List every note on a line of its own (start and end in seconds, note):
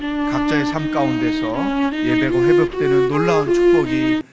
0.00 0.76 D4
0.76 1.53 D#4
1.54 1.91 C#4
1.91 2.29 D#4
2.29 2.68 F4
2.72 3.11 F#4
3.12 3.47 G#4
3.47 3.85 F4
3.85 4.21 D#4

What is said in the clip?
각자의 삶 가운데서 예배가 회복되는 놀라운 축복이